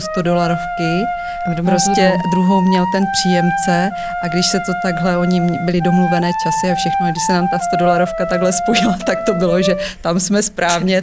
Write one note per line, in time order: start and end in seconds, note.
0.00 0.23 D#5
0.24 1.62 F5
1.64 2.08 G5
2.08 3.00 A#5
3.00 3.89 G5
3.89 5.74 F5
5.79 6.20 G5
6.20 6.67 A5
6.67 7.13 G5
7.15 7.38 A5
7.39 7.59 G5
7.59 8.05 F5
8.05 8.51 E5
8.51 8.97 F5
8.99 9.45 E5
9.45 9.91 D5